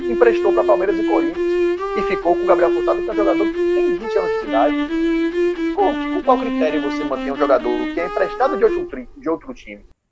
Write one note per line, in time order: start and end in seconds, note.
0.00 0.87 F4
0.87 1.32 E4
1.35 1.78 F4
1.78 2.22 G4
2.22 3.11 F4
3.12 3.53 E4
3.53 3.98 F4
4.03 4.45 A4
4.45 4.88 D4
4.88 5.32 E4
5.32 5.54 F4
5.56 5.78 E4
5.78 6.23 D4
6.23 6.66 C4
6.66 7.11 D4
7.12 7.34 C4
7.35 7.57 D4
7.60 7.97 D#4
7.97 8.40 G#4
8.40 8.63 G4
8.66 8.89 F4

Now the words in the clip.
que emprestou para Palmeiras e Corinthians e ficou com o Gabriel Furtado, que é um jogador que tem 20 anos de idade. Com, com qual critério você mantém um jogador que é emprestado de outro, de outro time